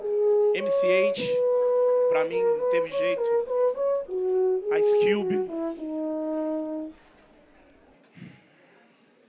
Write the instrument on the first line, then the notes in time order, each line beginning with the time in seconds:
horn
0.00 G#4
0.57 C#5
1.17 B4
2.31 A#4
2.58 B4
2.90 C#5
3.17 A#4
3.46 B4
3.74 C#5
4.08 F#4
4.62 G#4
5.18 F#4
5.48 E4
5.77 D#4